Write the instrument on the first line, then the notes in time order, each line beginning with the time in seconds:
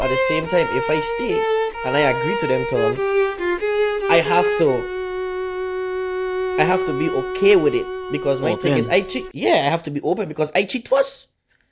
violin
0.01 C5
0.44 A#4
1.28 A4
1.73 A#4
2.74 G#4
2.95 G4
3.38 F4
3.60 G#4
4.00 G4
4.23 G#4
4.65 F#4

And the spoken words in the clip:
At the same time, if I stay and I agree to them terms, I have to. I have to be okay with it because my thing is I cheat. Yeah, I have to be open because I cheat first.